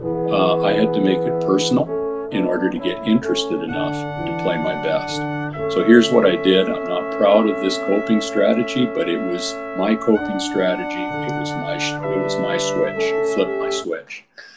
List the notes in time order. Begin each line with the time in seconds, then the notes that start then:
0.00 E3 B3 G#4 E5
1.84 A3 C#4 A4
2.29 B3 D4
2.76 C#4 E4
3.21 A3 C#4
3.67 D3 D4 F#5
4.17 E3
4.62 F#3
5.08 D3
5.52 A3 C#4 E5
10.14 D4 F#5
11.10 D3
11.99 G3 B4 E5
12.93 A3 C#4 A4
13.42 G4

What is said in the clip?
uh, I had to make it personal in order to get interested enough to play my best. So here's what I did. I'm not proud of this coping strategy, but it was my coping strategy. It was my it was my switch. It flipped my switch.